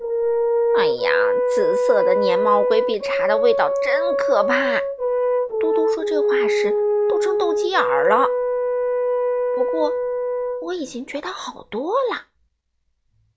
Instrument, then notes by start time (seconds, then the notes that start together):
horn
0.00 A#4
0.98 B4
2.99 C#5
4.98 B4
5.50 A4
5.97 G#4
7.74 B4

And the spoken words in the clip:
哎呀，紫色的粘毛龟比茶的味道真可怕！嘟嘟说这话时都成斗鸡眼了。不过我已经觉得好多了。